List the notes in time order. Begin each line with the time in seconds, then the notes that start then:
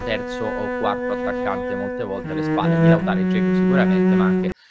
0.00 B3
2.24 D#3
2.61 E3
3.00 F#3